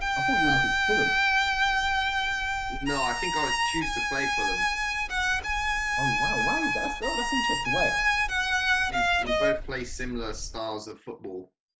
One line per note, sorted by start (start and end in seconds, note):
0.00 2.85 G5
2.85 3.81 A#5
3.81 5.09 G#5
5.09 5.41 F#5
5.43 7.01 G#5
7.01 7.65 A#5
7.65 8.28 G#5
8.28 8.92 F#5
8.92 9.24 F5
9.26 9.58 D#5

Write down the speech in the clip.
I thought you would have um, picked Fulham. No, I think I would choose to play Fulham. Oh wow, why is that? That's, oh, that's interesting. Why? We we both play similar styles of football.